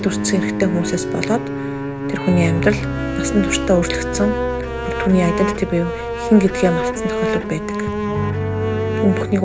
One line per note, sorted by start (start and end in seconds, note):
0.00 0.92 G#2
0.94 2.78 C#3
2.80 3.71 C#4
3.71 4.63 B3
4.63 5.09 A#3
5.10 5.56 G#3
5.56 6.48 A#3
6.49 6.94 B3
6.94 7.40 A3
7.43 8.33 G#3
8.33 9.26 A3